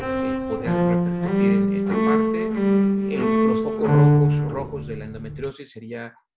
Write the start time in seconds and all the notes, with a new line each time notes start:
0.00 C4
0.65 F3
1.26 G3
1.93 A3
2.55 G3
3.21 A3
3.87 D3